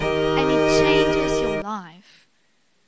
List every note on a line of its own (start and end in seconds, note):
0.00 1.62 D#3
0.00 1.62 G4
0.00 1.62 A#4
0.00 1.62 D#5